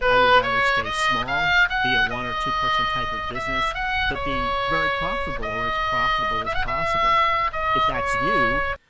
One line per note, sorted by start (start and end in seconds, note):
0.01 0.42 B4
0.42 0.84 C#5
0.84 1.25 D#5
1.27 1.68 F5
1.69 2.10 F#5
2.10 3.34 D#5
3.34 3.74 E5
3.74 4.14 F#5
4.14 5.39 C#5
5.41 6.45 D#5
6.45 6.54 E5
6.54 6.65 F#5
6.67 7.50 E5
7.52 7.93 D#5
7.93 8.76 C#5